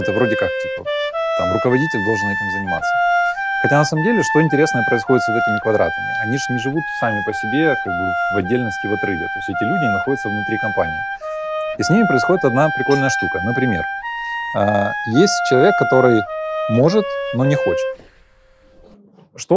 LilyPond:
\new Staff \with { instrumentName = "clarinet" } { \time 4/4 \tempo 4 = 107 c''4. d''8 e''4 a''4~ | a''8. g''16 f''4 g''4 a''4 | g''4 f''4 g''2 | gis''4 g''4 f''4 g''4~ |
g''4 f''4 g''2 | dis''4 f''4 g''2~ | g''4 ais''4 gis''4 f''4~ | f''4 dis''4 cis''4 c''4 | }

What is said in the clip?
это вроде как, типа, там, руководитель должен этим заниматься. Хотя на самом деле, что интересное происходит с вот этими квадратами? Они же не живут сами по себе, как бы в отдельности, в отрыве. То есть эти люди находятся внутри компании. И с ними происходит одна прикольная штука. Например, а, есть человек, который может, но не хочет. Что